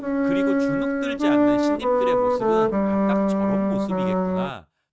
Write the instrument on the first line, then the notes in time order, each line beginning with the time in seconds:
bassoon
0.00 C#4
1.18 D4
1.81 B3
2.39 A3
2.70 G3
3.88 F#3